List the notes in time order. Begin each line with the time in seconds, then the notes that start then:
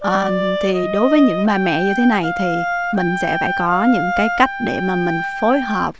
0.00 D5
0.72 D#5
1.46 G5
2.21 F5
2.95 G5
3.67 F5
4.41 G5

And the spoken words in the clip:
À, thì đối với những bà mẹ như thế này thì mình sẽ phải có những cái cách để mà mình phối hợp.